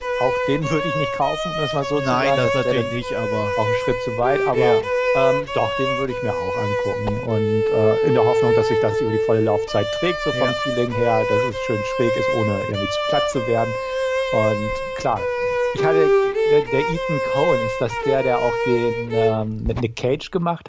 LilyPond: \new Staff \with { instrumentName = "violin" } { \time 4/4 \tempo 4 = 99 b'4 cis''4 dis''4 cis''4~ | cis''4 b'2 g'8 a'8 | b'4 cis''4 b'2 | a'1 |
d''2 b'4 c''4~ | c''4 d''4 c''2~ | c''4 b'4 g'4 a'8 ais'8 | c''4. ais'16 a'16 ais'4. a'8 | }